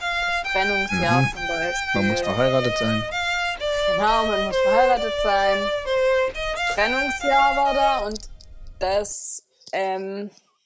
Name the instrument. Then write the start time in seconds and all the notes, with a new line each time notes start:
violin
0.00 F5
0.44 G5
0.88 G#5
1.36 G5
2.22 D#5
3.11 F5
3.60 D5
4.06 D#5
4.51 C5
4.96 D5
5.85 C5
6.34 D#5
6.56 F5
6.77 G5
7.20 F5
7.64 D#5